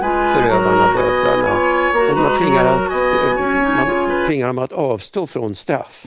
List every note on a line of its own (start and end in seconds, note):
0.00 0.48 G#3
0.00 0.46 F4
0.00 0.49 B4
0.00 0.49 G#5
0.46 0.94 F#3
0.46 1.42 F#4
0.46 0.95 A#4
0.46 0.96 A#5
0.94 1.90 B3
0.94 1.43 D#5
0.94 1.92 G#5
1.45 1.95 F4
1.45 2.15 C#5
1.92 2.15 A#3
1.92 3.60 F#4
1.92 2.87 A#5
2.15 2.39 G#3
2.15 2.39 B4
2.41 2.89 F#3
2.41 2.65 C#5
2.65 2.89 A#4
2.87 3.38 B3
2.87 3.35 D#5
2.87 4.31 G#5
3.35 3.84 C#4
3.35 4.07 C#5
3.60 3.84 D#4
3.84 4.31 C#3
3.84 4.31 F4
4.09 4.31 B4